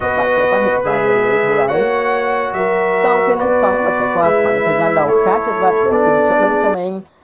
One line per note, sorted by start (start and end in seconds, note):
0.00 0.86 B3
0.00 0.84 F#4
0.00 1.68 B4
0.00 0.81 D#5
0.84 1.70 G#3
0.84 1.68 G#4
0.84 1.68 E5
1.68 2.53 A#3
1.68 4.21 F#4
1.68 2.52 C#5
1.68 2.52 F#5
2.53 3.37 F#3
2.53 3.35 A#4
2.53 3.37 E5
3.35 5.04 B4
3.35 4.23 D5
3.42 4.22 B3
4.21 5.06 G#3
4.21 5.90 E4
4.21 5.07 E5
5.06 5.89 A3
5.06 6.34 A4
5.06 5.91 C#5
5.89 6.74 B3
5.89 6.74 D4
5.89 6.74 D5
6.35 6.74 G#4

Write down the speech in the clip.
Bạn sẽ phát hiện ra nhiều điều lưu thú đấy. Sau khi lên sóng và trải qua khoảng thời gian đầu khá chật vật để tìm chỗ đứng cho mình,